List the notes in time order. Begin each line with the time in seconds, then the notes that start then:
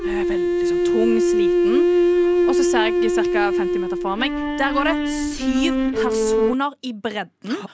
0.00 F4
4.16 D4
5.39 C4
5.94 A3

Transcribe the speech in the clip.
Eh, Veldig sånn tung, sliten. Og så ser jeg ca. 50 meter foran meg. Der går det syv personer i bredden